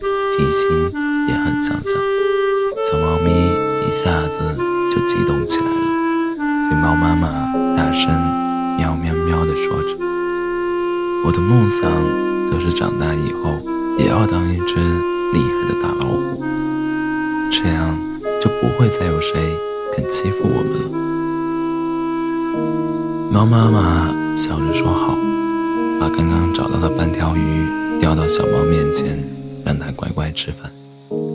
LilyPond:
\new Staff \with { instrumentName = "clarinet" } { \time 4/4 \tempo 4 = 66 g'4 d'4 g'4 a'4~ | a'4 f'4 e'4 d'4 | c'2 g'4 f'4~ | f'2. e'4 |
f'2 dis'2 | gis'2 fis'4 e'4~ | e'2 dis'4 e'4~ | e'2 dis'4 gis'4 | }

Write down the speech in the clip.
体型也很相像。小猫咪一下子就激动起来了，对猫妈妈大声喵喵喵地说着。我的梦想就是长大以后也要当一只厉害的大老虎，这样就不会再有谁肯欺负我们了。猫妈妈笑着说好，把刚刚找到的半条鱼叼到小猫面前，让它乖乖吃饭。